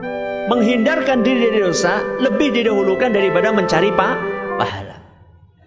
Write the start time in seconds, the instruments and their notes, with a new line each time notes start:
0.00 tuba B3, trombone G4, horn D5, trumpet G5
0.54 tuba C4, trumpet E5
0.81 horn C5
1.08 tuba G3, trumpet D5
1.60 horn B4
2.63 tuba C4, horn C5, trumpet E5
2.96 tuba B3
3.17 tuba A3, trombone A4
3.39 tuba G3
3.68 tuba F3, trumpet D5
4.20 tuba G3, trombone G4, horn B4
4.48 trombone F4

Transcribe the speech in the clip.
Menghindarkan diri dari dosa lebih didahulukan daripada mencari pa, pahala.